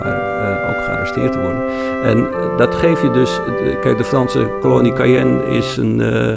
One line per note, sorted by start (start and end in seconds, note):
0.00 1.18 B3
0.00 2.31 G4
0.00 1.18 D5
0.00 1.15 F5
1.15 2.32 C4
1.15 3.46 C5
1.15 2.30 E5
2.31 3.47 F3
2.31 3.46 A4
2.31 4.62 D5
3.46 4.63 G3
3.46 5.77 G4
3.46 4.62 B4
4.62 5.77 C3
4.62 5.77 C5
4.62 5.77 E5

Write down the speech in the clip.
waren ook gearresteerd te worden. En dat geef je dus, kijk de Franse kolonie Cayenne is een,